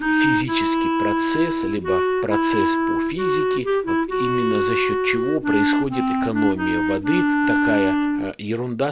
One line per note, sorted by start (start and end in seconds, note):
0.00 0.44 D#4
0.45 1.80 E4
1.81 2.26 F#4
2.26 3.15 E4
3.15 3.60 F#4
3.63 3.83 G4
3.83 4.06 E4
4.07 5.40 F#4
5.40 5.85 D4
5.86 6.31 C4
6.31 6.54 D4
6.54 6.99 D#4
7.02 8.31 D4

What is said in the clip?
физический процесс, либо процесс по физике, именно за счет чего происходит экономия воды. Такая ерунда